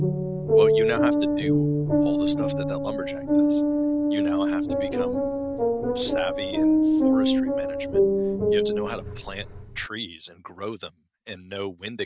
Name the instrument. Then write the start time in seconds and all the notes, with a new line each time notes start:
tuba
0.00 F#3
0.48 A3
0.96 D4
1.40 D3
1.89 D4
2.35 C#4
3.27 D4
4.69 C#4
4.93 B3
5.13 C#4
5.58 A#3
5.83 B3
6.08 C#4
6.53 D#4
6.99 C4
7.45 C#4
7.93 G3
8.40 G#3